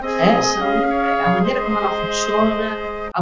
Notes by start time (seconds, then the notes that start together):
0.00 C4 G#4 D#5 G#5
0.58 C#4 F5
0.89 C#5
1.19 C#3
1.42 G#3 C5 D#5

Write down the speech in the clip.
né? São é, a maneira como ela funciona, a